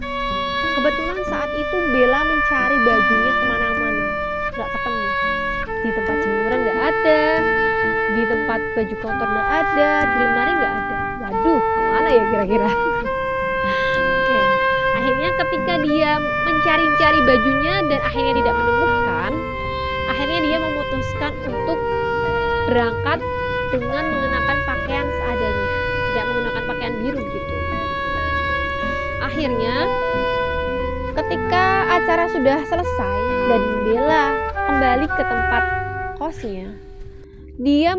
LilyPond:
\new Staff \with { instrumentName = "oboe" } { \time 4/4 \tempo 4 = 53 cis''4 d''2. | cis''4 a'2. | g'2 a'4 ais'8 c''8~ | c''2 d''2 |
ais'4 c''2 ais'4~ | ais'8 b'8 cis''4 b'2 | cis''2 b'4. a'8~ | a'4 b'4 a'8 g'8 fis'4 | }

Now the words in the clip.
Kebetulan saat itu Bella mencari bajunya ke mana-mana, nggak ketemu. Di tempat jemuran nggak ada, di tempat baju kotor nggak ada, di lemari nggak ada. Waduh, ke mana ya kira-kira? Oke, akhirnya ketika dia mencari-cari bajunya dan akhirnya tidak menemukan, akhirnya dia memutuskan untuk berangkat dengan mengenakan pakaian seadanya, tidak menggunakan pakaian biru gitu. Akhirnya Ketika acara sudah selesai dan Bella kembali ke tempat kosnya, dia